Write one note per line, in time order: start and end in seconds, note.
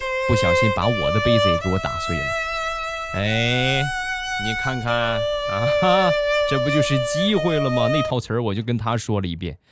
0.00 0.79 C5
0.81 1.60 D5
1.60 3.22 E5
3.25 4.86 F#5
4.86 7.30 D5
7.33 8.10 D#5